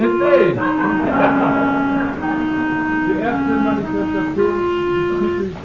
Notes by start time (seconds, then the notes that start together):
0.00 F4
0.55 D#4
1.07 C#4
2.17 D#4
3.26 C#4
3.81 D#4
4.35 F4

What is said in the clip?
nicht fähig. Die erste Manifestation bezieht sich